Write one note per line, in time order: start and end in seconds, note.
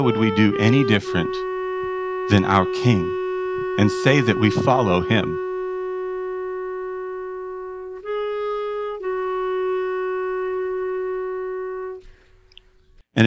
0.00 0.49 A4
0.49 0.99 G4
1.01 8.01 F#4
8.02 9.00 G#4
9.00 12.00 F#4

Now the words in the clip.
would we do any different than our King and say that we follow him? In